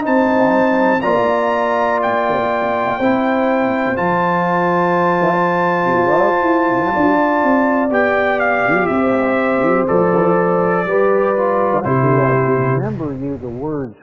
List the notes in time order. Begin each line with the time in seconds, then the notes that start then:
0.00 C4 D#4 C5 A5
1.01 A#3 F4 D5 A#5
2.02 G5
2.98 C4 E4 C5
3.95 F3 F4 A5
5.94 F4
6.41 E4
6.93 D4 D5
7.43 C4
7.90 B3 G4 G5
8.39 F5
8.86 C4 C5 E5
9.87 F3 A4 D5
10.85 G3 G4 B4
11.35 F4
11.83 C3 E4 G4 C5